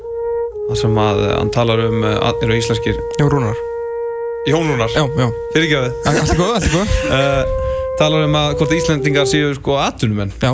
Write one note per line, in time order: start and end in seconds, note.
0.00 0.51 A#4
0.51 1.56 G#4
1.60 6.84 A#4
6.84 8.42 C5
8.44 8.95 B4
8.95 9.48 G4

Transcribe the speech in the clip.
það sem að eh, hann talar um uh, eru íslenskir, Já, Rúnar. Jón Rúnar Já, já. fyrirgjöfið Allt er góð, allt er góð. uh, talar um að hvort Íslendingar séu sko